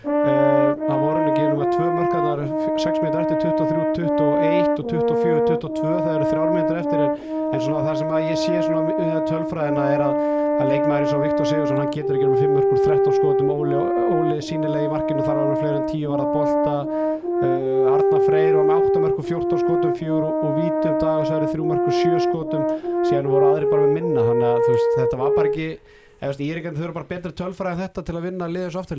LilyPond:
\new Staff \with { instrumentName = "horn" } { \time 4/4 \tempo 4 = 75 d'4 dis'4 f'4 dis'4~ | dis'4 d'4 ais4 dis'4~ | dis'8 d'8 dis'2. | d'2. g'4~ |
g'4 f'4 dis'2 | d'4 dis'8 f'8 g'2 | f'4 dis'2 f'4 | dis'8 f'8 g'8 gis'8 ais'4. gis'8 | }